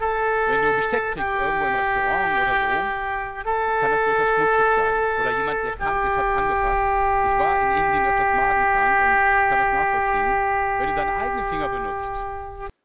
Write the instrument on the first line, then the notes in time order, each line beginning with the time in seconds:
oboe
0.00 A4
1.17 G4
3.45 A4
5.79 G4